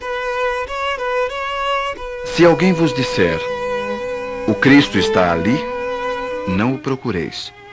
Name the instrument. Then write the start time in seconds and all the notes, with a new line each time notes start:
violin
0.00 B4
0.67 C#5
0.97 B4
1.29 C#5
1.96 B4
4.92 A4
5.26 B4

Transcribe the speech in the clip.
Se alguém vos disser, o Cristo está ali, não o procureis,